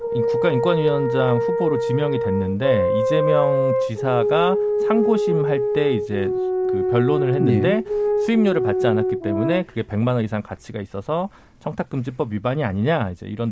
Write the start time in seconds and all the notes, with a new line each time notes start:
0.00 A#4
2.60 C5
3.95 G#4
6.10 F#4
7.85 G#4
8.33 F#4
9.20 E4